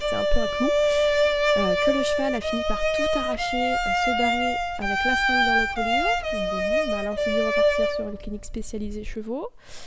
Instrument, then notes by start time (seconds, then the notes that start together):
violin
0.00 D5
2.40 D#5
3.37 F5
4.81 G5
5.75 F5
6.22 D#5
7.16 D5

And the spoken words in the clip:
c'est un peu un clou. Euh, que le cheval a fini par tout arracher, se barrer avec la seringue dans l'encolure. Bon, bah là on s'est dit repartir sur une clinique spécialisée chevaux